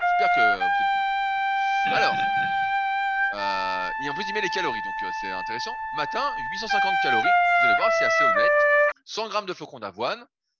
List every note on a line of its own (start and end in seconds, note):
0.00 0.56 F5
0.59 3.36 G5
3.36 6.69 A5
6.69 7.24 G5
7.24 7.79 F5
7.80 8.35 E5
8.35 8.90 D5